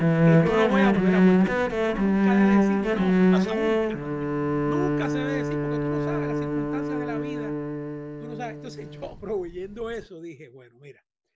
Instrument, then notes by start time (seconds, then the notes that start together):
cello
0.00 E3
0.46 A3
0.69 G3
0.96 F#3
1.47 B3
1.70 A3
1.97 G3
2.84 A3
2.98 F#3
3.44 A3
3.94 D3